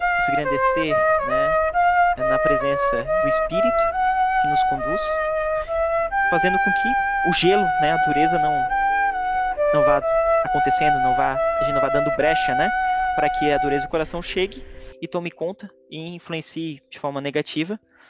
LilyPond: \new Staff \with { instrumentName = "flute" } { \time 4/4 \tempo 4 = 138 f''4 c''4 dis''8. cis''16 dis''4 | f''4 dis''4 cis''4 dis''4 | e''4 fis''2 dis''4~ | dis''4 e''4 g''2~ |
g''4 fis''2. | g''4 fis''4 d''4 e''4 | fis''2 e''2 | fis''1 | }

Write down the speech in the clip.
esgrandecer, né? Na presença do Espírito que nos conduz, fazendo com que o gelo, né? A dureza não não vá acontecendo, não vá, a gente não vá dando brecha, né, para que a dureza do coração chegue e tome conta e influencie de forma negativa